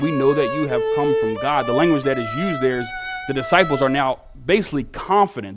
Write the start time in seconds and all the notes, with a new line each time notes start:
0.00 C#5
0.68 A4
1.35 D5
2.03 E5
2.69 F#5
3.36 E5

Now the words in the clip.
We know that you have come from God. The language that is used there is the disciples are now basically confident.